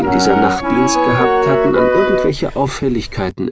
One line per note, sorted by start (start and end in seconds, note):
0.00 0.59 F#3
0.00 0.56 C#4
0.00 0.56 A#4
0.00 0.60 F#5
0.56 0.89 C#4
0.56 1.17 E4
0.56 1.68 C#5
0.56 1.16 G#5
0.92 1.17 B3
1.16 1.72 A#3
1.16 2.30 F#4
1.16 1.44 F#5
1.44 1.72 E5
1.72 2.28 B3
1.72 2.30 B4
1.72 2.31 D#5